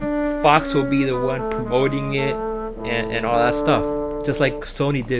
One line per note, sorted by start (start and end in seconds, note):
0.00 0.54 D4
0.54 1.09 C#4
1.11 1.36 B3
1.36 1.63 A3
1.63 2.15 G#3
2.15 2.70 A3
2.75 3.30 A2
3.30 4.63 D3